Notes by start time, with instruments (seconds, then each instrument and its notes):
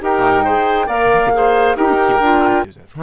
0.00 bassoon D#4, clarinet G4, oboe A#4, flute G5
0.44 clarinet G#4, oboe C5
0.86 bassoon A#3, clarinet A#4, oboe D5, flute F5
1.33 clarinet G#4, oboe C5
1.75 bassoon D#4, clarinet G4, oboe A#4, flute G5
2.19 bassoon D4, clarinet F4